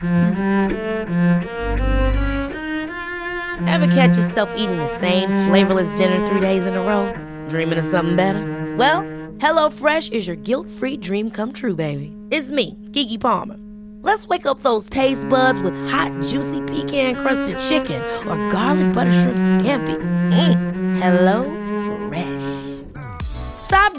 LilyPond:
\new Staff \with { instrumentName = "cello" } { \time 4/4 \tempo 4 = 84 f8 g8 a8 f8 ais8 c'8 cis'8 dis'8 | f'4 f4 ais4 g4 | gis4 ais4 dis2~ | dis4 gis2.~ |
gis1~ | gis4 cis2. | cis'8 c'8 ais8 gis8 fis8 f8 fis8 dis8 | f4 fis4 gis4 cis4 | }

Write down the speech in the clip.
Mm. Ever catch yourself eating the same flavorless dinner three days in a row? Dreaming of something better? Well, HelloFresh is your guilt-free dream come true, baby. It's me, Gigi Palmer. Let's wake up those taste buds with hot, juicy pecan-crusted chicken or garlic butter shrimp scampi. Mm. Hello Fresh. Stop